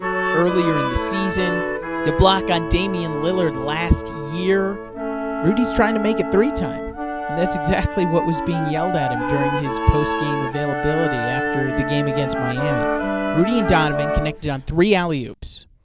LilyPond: <<
  \new Staff \with { instrumentName = "flute" } { \time 4/4 \tempo 4 = 134 cis''4 d''4 cis''4 b'4~ | b'4 cis''2.~ | cis''2. e''4~ | e''2.~ e''8 fis''8~ |
fis''4. a''4. g''8 fis''8~ | fis''8 gis''4 a''2 fis''8~ | fis''2 e''2 | d''4 e''2 d''4 | }
  \new Staff \with { instrumentName = "oboe" } { \time 4/4 a'4 b'4. a'4. | gis'4 a'2.~ | a'1~ | a'1~ |
a'1~ | a'8 b'4 cis''2 a'8~ | a'2.~ a'8 g'8 | fis'4 b'4 a'8 g'8 fis'4 | }
  \new Staff \with { instrumentName = "clarinet" } { \time 4/4 fis'4 e'2 fis'4 | e'1~ | e'2. cis'4~ | cis'2.~ cis'8 d'8~ |
d'2~ d'8 e'4 d'8~ | d'4. e'2 d'8~ | d'2. cis'4 | d'2 cis'4 a4 | }
  \new Staff \with { instrumentName = "bassoon" } { \time 4/4 fis4 gis4 a4 d4 | e4 a,2.~ | a,2. a4~ | a2.~ a8 d'8~ |
d'2~ d'8 cis'4 d'8~ | d'8 b4 a2 d'8~ | d'8 d4. a2 | b8 a8 g4 a4 d4 | }
>>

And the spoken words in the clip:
earlier in the season, the block on Damian Lillard last year, Rudy's trying to make it three time. And that's exactly what was being yelled at him during his post game availability after the game against Miami. Rudy and Donovan connected on three alley oops.